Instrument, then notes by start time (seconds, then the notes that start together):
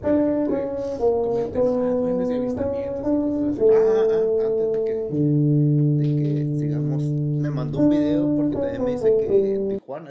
tuba
0.03 D4
0.49 C#4
0.99 A#3
1.54 B3
2.56 C#4
3.03 D4
3.58 A3
5.09 D3
7.75 D4
8.54 C#4
8.78 B3
9.01 A3
9.28 G3